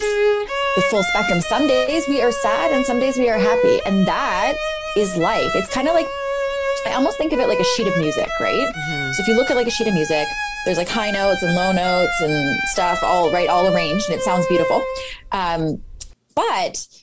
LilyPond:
\new Staff \with { instrumentName = "violin" } { \time 4/4 \tempo 4 = 127 gis'4 cis''4 f''4 dis''4 | cis''2. b'4 | dis''2. e''4 | cis''2.~ cis''8 b'8~ |
b'8 cis''8 dis''8 e''4 fis''4.~ | fis''8 gis''2~ gis''8 g''4~ | g''4 f''4 g''4 e''4 | d''2 c''2 | }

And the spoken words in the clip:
the full spectrum. Some days we are sad and some days we are happy. And that is life. It's kind of like, I almost think of it like a sheet of music, right? Mm-hmm. So if you look at like a sheet of music, there's like high notes and low notes and stuff all right, all arranged and it sounds beautiful. Um, but